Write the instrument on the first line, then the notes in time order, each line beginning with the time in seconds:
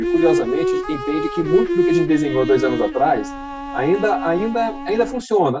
viola
0.02 F4
0.44 F#4
0.83 G#4
1.45 F#4
1.66 F4
2.08 D#4
2.92 C#4